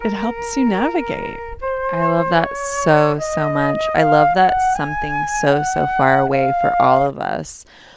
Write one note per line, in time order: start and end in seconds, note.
0.00 1.57 A#4
1.61 2.36 C5
2.36 3.15 C#5
3.17 3.95 D#5
3.95 4.35 F5
4.35 4.74 F#5
4.74 5.50 G#5
5.50 6.29 F#5
6.29 7.08 F5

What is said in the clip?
It helps you navigate. I love that so, so much. I love that something so, so far away for all of us